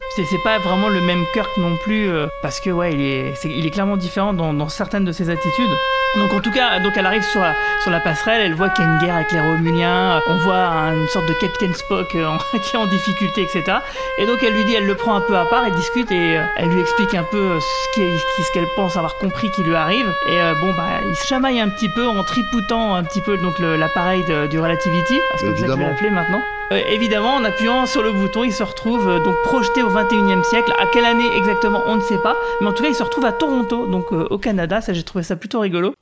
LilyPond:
\new Staff \with { instrumentName = "oboe" } { \time 4/4 \tempo 4 = 56 c''2 cis''2~ | cis''4 c''4 gis'2 | fis'8 gis'8 ais'4 b'4 cis''4~ | cis''4 c''4 ais'4 gis'8 ais'8 |
c''2 cis''2 | dis''4. cis''4. c''4 | gis'4 c''2 ais'4~ | ais'1 | }